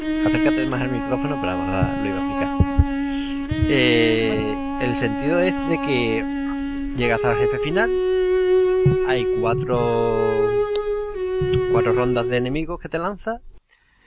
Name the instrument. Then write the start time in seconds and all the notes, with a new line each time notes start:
viola
0.00 D#4
0.73 C#4
3.49 D#4
4.19 C#4
7.00 G#4
7.69 F#4
9.75 G#4
11.14 F#4